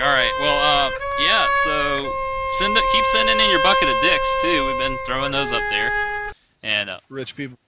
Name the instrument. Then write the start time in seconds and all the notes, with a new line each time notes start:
oboe
0.00 C5
0.99 C#5
2.02 C5
5.33 G#4